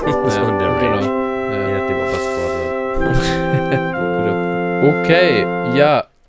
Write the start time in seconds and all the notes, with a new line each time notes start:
0.00 B3 D4 G4 D5
0.98 C4 E5
2.97 E3 G5
3.93 F3 A4 F5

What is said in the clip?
so in der Range. Genau. Je nachdem, ob er Sport wird. Guter Punkt. Okay, ja,